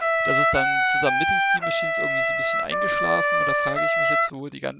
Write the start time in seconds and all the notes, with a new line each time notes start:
0.00 E5
0.54 F#5
1.05 G5
1.61 E5
2.70 D5
3.75 E5